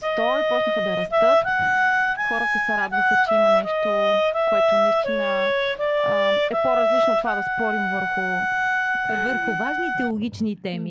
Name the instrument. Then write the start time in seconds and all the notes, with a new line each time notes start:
clarinet
0.01 D#5
1.10 E5
1.44 F#5
2.16 G#5
2.90 F#5
3.27 E5
3.63 D#5
4.33 E5
5.04 C#5
5.78 D5
6.51 E5
7.24 F#5